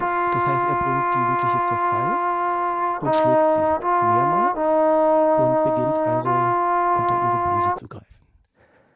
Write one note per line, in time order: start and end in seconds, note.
0.00 3.01 F4
3.04 3.80 D#4
3.81 4.55 F4
4.55 6.25 D#4
6.25 7.76 F4